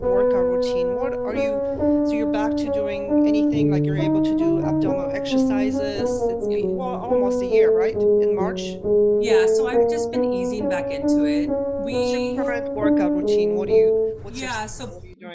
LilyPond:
\new Staff \with { instrumentName = "tuba" } { \time 4/4 \tempo 4 = 136 b2. cis'4 | d'2 cis'4 d'4 | d4 dis'4 e'8 dis'8 cis'4 | c'4 cis'8 b8 ais8 gis8 fis4 |
b4 a4 gis4 fis4 | gis4 a4 ais4 b4 | cis'4 d'4 cis'4 b4 | cis'4 d'4 gis4 a4 | }